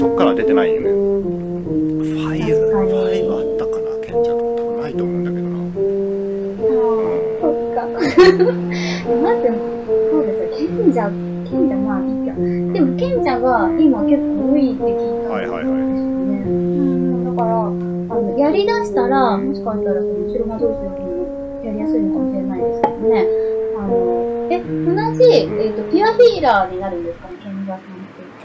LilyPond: \new Staff \with { instrumentName = "tuba" } { \time 4/4 \tempo 4 = 73 ais8 a8 g8 f8 dis4 a4~ | a4 ais4 f4 g4 | a4 ais4 f4 ais4 | a4 f4 c'4 f4 |
f'8 e'8 d'8 c'8 ais4 c'4 | f2 ais8 gis8 g4 | gis4 cis'4. dis'8 c'8 ais8 | a4 ais4 dis4 gis4 | }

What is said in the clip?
そっからは出てないよね。5, 確かに。5あったかな賢者とか。多分ないと思うんだけどな。ああ、うん。そっか。まず、そうですよ。賢者、賢者まあいいや。でも賢者が今結構多いって聞いたんはいはいはいですよね。うんうん、だから、あの、やり出したら、もしかしたらその白魔同士よりもやりやすいのかもしれないですけどね。あの、え、同じ、うんえっ、と、ピュアヒーラーになるんですかね、賢者さんって。